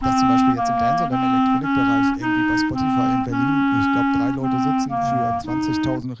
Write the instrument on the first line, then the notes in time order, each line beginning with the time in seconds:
clarinet
0.01 C4
0.56 A#3
1.10 C4
1.61 C#4
2.20 D#4
2.72 C4
3.29 C#4
4.38 C4
4.87 A#3
5.43 D#4